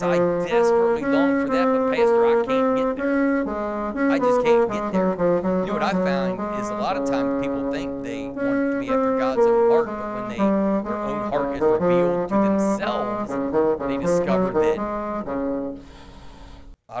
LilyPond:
\new Staff \with { instrumentName = "bassoon" } { \time 4/4 \tempo 4 = 122 f4 ais4 cis'4 c'4 | ais4 c'4 cis'4 gis4 | cis'8 b8 ais8 gis8 fis8 f8 fis8 gis8 | fis4 gis4 cis2~ |
cis4 cis'4 c'4 ais4 | gis4 g4 gis4 cis8 dis8 | f4 g4 gis4 cis8 dis8 | cis8 f8 fis8 dis8 gis4 cis4 | }